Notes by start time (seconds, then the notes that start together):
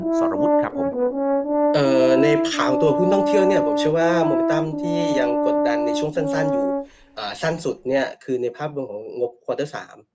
0.00 E4
0.32 D4
0.73 C#4
0.91 B3
1.10 C#4
1.43 D4
1.81 E4
2.51 D4
3.95 E4
4.70 D4
6.13 C#4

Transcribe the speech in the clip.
สรวุฒิครับผมเอ่อในฝั่งตัวหุ้นท่องเที่ยวเนี่ยผมเชื่อว่าโมเมนตัมที่ยังกดดันในช่วงสั้น ๆ อยู่ สั้นสุดเนี่ยคือในภาพรวมของงบ quarter สาม